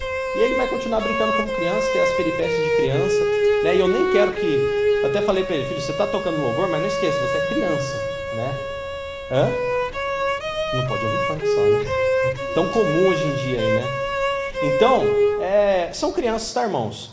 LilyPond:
\new Staff \with { instrumentName = "violin" } { \time 4/4 \tempo 4 = 124 c''2 cis''4 c''4~ | c''4 ais'4 gis'2 | fis'4 gis'2 cis''4~ | cis''1~ |
cis''2.~ cis''8 b'8~ | b'8 cis''4 dis''4 cis''4 gis'8~ | gis'8 c''4 cis''2~ cis''8 | c''8 cis''4. c''4 gis'4 | }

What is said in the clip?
E ele vai continuar brincando como criança, ter as peripécias de criança. Né? E eu nem quero que. Até falei para ele, filho, você está tocando louvor, mas não esqueça, você é criança. Né? Hã? Não pode ouvir funk só, né? Tão comum hoje em dia aí, né? Então, é, são crianças, tá, irmãos?